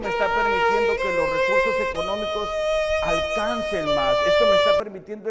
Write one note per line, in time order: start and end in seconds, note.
0.03 0.97 A#4
0.97 1.94 C5
1.94 3.86 D#5
3.86 4.80 D5